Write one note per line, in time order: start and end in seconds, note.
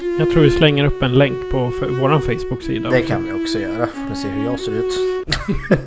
0.00 0.65 F4
0.66 2.61 F#4
2.61 3.92 E4
3.93 4.58 C#4
4.58 5.23 F#4